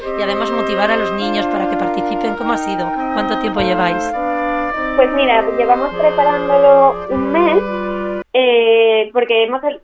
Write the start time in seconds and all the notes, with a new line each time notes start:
0.00 C4 G4 C5 D#5
1.18 D4 F4 F5
1.79 A#4
2.37 D#4 G5
2.95 C4 D#5
3.53 A3 C5 F5
4.12 B3 D4 D5
4.71 C4 D#4 D#5
5.31 G4 C5
5.90 F3 G#4 D5
7.06 G3 G4 B4
7.67 F4